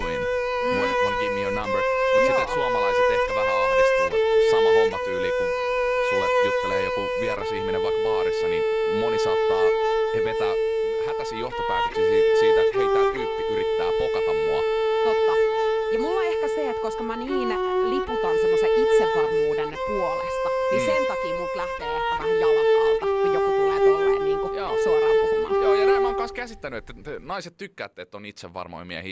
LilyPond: \new Staff \with { instrumentName = "violin" } { \time 4/4 \tempo 4 = 73 b'2 c''4 b'4 | c''4 a'4 b'2~ | b'4 a'2.~ | a'2 ais'8 a'4 g'8 |
a'1~ | a'4 fis'4 a'2 | c''2~ c''8 ais'8 a'4 | g'2 a'4 g'4 | }